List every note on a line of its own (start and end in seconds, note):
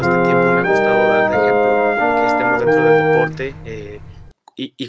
0.00 0.63 F3
0.00 0.65 C4
0.00 0.66 G#4
0.00 0.63 F5
0.63 1.29 G3
0.63 1.96 D#4
0.63 1.30 A#4
0.63 1.29 G5
1.30 1.98 G#3
1.30 1.96 C5
1.30 2.63 F5
1.96 2.62 A#3
1.96 2.61 D4
1.96 3.28 A#4
2.61 3.28 D#3
2.61 3.27 A#3
2.61 3.31 G5